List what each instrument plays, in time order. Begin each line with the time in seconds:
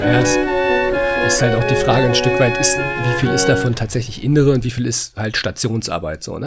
0.00 tuba D4, cello F#4, horn B4, oboe F#5
0.23 oboe G#5
0.46 tuba C#4, horn C#5, oboe A5
0.67 tuba B3
0.92 tuba C#4, cello F4, oboe G#5
1.16 tuba B3
1.38 tuba A#3, cello F#4, oboe F#5
1.59 tuba G#3, oboe G#5
1.85 tuba F#3, oboe A5
2.07 tuba B3, oboe G#5
2.29 tuba C#4
2.76 tuba C#3, cello F4
2.99 horn B4
3.23 tuba F#3, cello C#4, horn A#4, oboe F#5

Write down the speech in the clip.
Ja, es, ist halt auch die Frage ein Stück weit, ist, wie viel ist davon tatsächlich innere und wie viel ist halt Stationsarbeit so, ne?